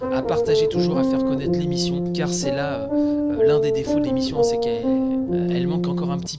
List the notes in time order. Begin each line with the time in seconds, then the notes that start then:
0.01 C4
0.24 A#3
0.46 A3
0.73 F3
0.93 C4
1.45 F3
2.42 C#4
2.89 D4
3.36 A3
3.86 D4
4.06 C4
4.35 A#3
4.82 C4
5.27 F3